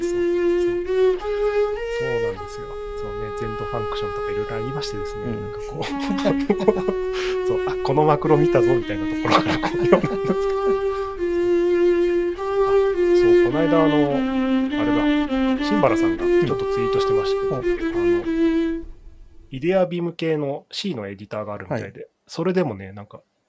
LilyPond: \new Staff \with { instrumentName = "viola" } { \time 4/4 \tempo 4 = 102 f'4. fis'8 gis'4 ais'4 | gis'1~ | gis'2 cis'4 fis'4~ | fis'2 f'4 dis'4~ |
dis'8 f'8 g'2 f'4~ | f'4 g'4 f'4 d'4 | c'4 d'4 c'8 d'8 e'8 f'8 | g'2 f'16 e'16 f'8 e'4 | }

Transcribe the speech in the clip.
そう、そう。そうなんですよ。そうね、ゼントファンクションとかいろいろありましてですね、うんなんかこう、そう、あ、このマクロ見たぞみたいなところからこう読むんですか。そうあ、そう、この間あの、あれだ、シンバラさんがちょっとツイートしてましたけど、うんあの、イデアビーム系の C のエディターがあるみたいで、それでもね、なんか、